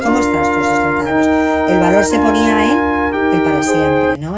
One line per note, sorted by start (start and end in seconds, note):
0.00 1.05 D4
0.00 3.65 A#4
0.00 1.03 F5
0.06 1.06 F4
1.05 2.09 D#4
1.05 2.08 G5
2.09 3.12 D4
2.09 3.11 F4
2.09 3.12 G#5
3.11 4.15 D#4
3.11 3.62 G4
3.11 4.15 G5
3.66 4.15 G#4
3.66 4.15 C5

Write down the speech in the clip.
¿Cómo estás todos estos 30 años? El valor se ponía en el para siempre, ¿no?